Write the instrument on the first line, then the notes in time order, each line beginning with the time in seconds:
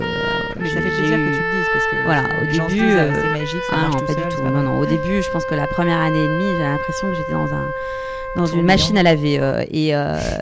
oboe
0.00 A#4
0.59 A4
2.77 G4
3.08 A4
3.38 B4
3.92 C5